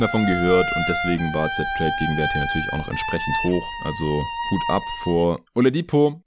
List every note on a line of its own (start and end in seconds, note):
0.00 1.17 F5
1.18 2.90 G5
2.90 3.49 A5
3.51 5.25 A#5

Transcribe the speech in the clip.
mehr von gehört und deswegen war jetzt der Trade-Gegenwert hier natürlich auch noch entsprechend hoch. Also Hut ab vor Oladipo.